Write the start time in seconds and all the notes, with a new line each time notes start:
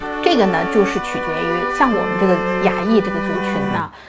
0.00 D4 F#4 A4 D5
0.48 C#4
0.94 B3 B4
1.45 G4
1.89 F#3 A4 C5
2.84 G3 G4 B4
3.33 F#4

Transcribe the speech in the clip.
这个呢，就是取决于像我们这个亚裔这个族群呢，